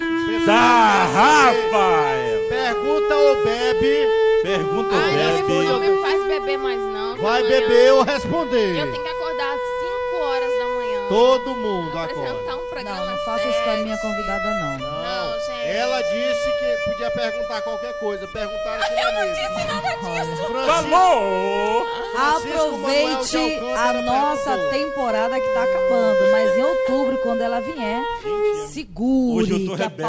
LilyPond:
\new Staff \with { instrumentName = "violin" } { \time 4/4 \tempo 4 = 67 e'4 a'2 gis'4 | a'4 g'2. | a'4 b'2.~ | b'2~ b'8 d''4 e''8~ |
e''8 d''2.~ d''8~ | d''8 dis''4. ais'2~ | ais'2 dis''4 cis''4 | c''2. ais'8 gis'8 | }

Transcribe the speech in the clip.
Pessoal Da. Rafaela. Pergunta ou bebe? Pergunta Ai, não, Bebe. me, não me faz beber mais, não. Vai amanhã beber ou responder. Eu tenho que acordar às 5 horas da manhã. Todo mundo apresentar acorda. um programa Não, não faça isso com a minha convidada, não. Não, gente. Ela disse que podia perguntar qualquer coisa. Perguntaram aqui na mesa. disse nada disso. Falou! Francisco Manuel de Aproveite a nossa perguntou. temporada que está acabando. Mas em outubro, quando ela vier, Gente, segure, Hoje eu tô que a rebelde.